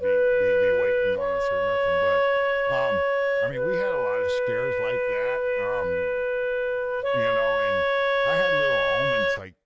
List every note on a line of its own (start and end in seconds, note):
0.00 1.17 B4
1.17 3.51 C#5
3.51 7.02 B4
7.02 9.37 C#5